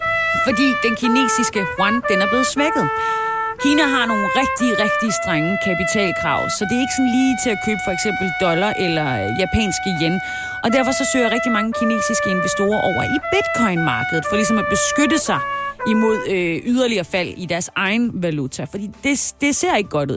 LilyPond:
\new Staff \with { instrumentName = "trumpet" } { \time 4/4 \tempo 4 = 118 e''4 d''4 a'4 b'8 cis''8 | d''4 a'2 b'4 | c''4 d''4 e''2~ | e''4 fis''2.~ |
fis''1~ | fis''4 e''2 d''4~ | d''4 fis''4 e''4 fis''4 | d''2 cis''4 b'4 | }